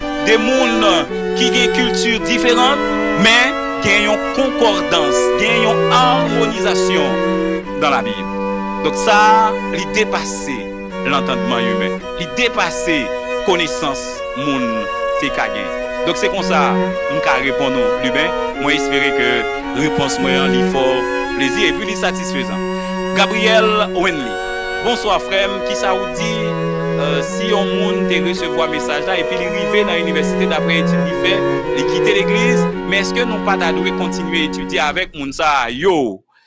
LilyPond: <<
  \new Staff \with { instrumentName = "violin" } { \time 4/4 \tempo 4 = 55 g''4 fis''4 e''2 | d''4 cis''8 d''16 e''16 cis''4 b'4~ | b'2 cis''4 dis''4~ | dis''4 cis''4 dis''4 cis''4 |
dis''4 f''4 fis''4 gis''4 | ais''2 fis''4 dis''4 | cis''2 dis''2 | cis''4 b'4 ais'2 | }
  \new Staff \with { instrumentName = "violin" } { \time 4/4 d''4 a'4 b'4 cis''4~ | cis''8 b'4 ais'16 gis'16 ais'4 b'4~ | b'2 ais'4 b'4~ | b'4 cis''4. b'8 ais'8 cis''8 |
b'8 ais'8 gis'4 ais'4 b'8 cis''8~ | cis''2. b'4~ | b'4 ais'4 b'2~ | b'8 ais'4 gis'8 fis'2 | }
  \new Staff \with { instrumentName = "viola" } { \time 4/4 d'8 e'8 fis'4 e'8 d'8 cis'4 | d'8 fis'8 g'8 cis'8 fis'8 e'8 d'4~ | d'2 fis'2~ | fis'1~ |
fis'4 cis'4. fis'4 f'8 | fis'1 | gis'4 fis'2 gis'4~ | gis'8 f'8 fis'8 gis'8 cis'2 | }
  \new Staff \with { instrumentName = "cello" } { \time 4/4 b4 fis4 gis4 ais4 | b4 e4 fis4 g4~ | g2 fis4 b4~ | b4 ais4 b4 fis8 ais8 |
b4 cis'4 ais8 fis8 cis'4 | fis2 ais4 b4 | e4 fis4 b8 ais8 gis8 fis8 | f8 cis8 dis8 f8 fis2 | }
>>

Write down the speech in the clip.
des mondes qui ont une culture différente, mais une concordance, une harmonisation dans la Bible. Donc ça, il dépasse l'entendement humain, il dépasse connaissance moun te Donc c'est comme ça, m'ka répondre l'humain, moi espérer que réponse moi li fort plaisir et puis li satisfaisant. Gabriel Wenley. Bonsoir frère, qui ça vous dit euh, si on monde te recevoir message là et puis il arrive dans l'université d'après études li fait, il quitter l'église, mais est-ce que non pas ta continuer étudier avec moun ça? Yo?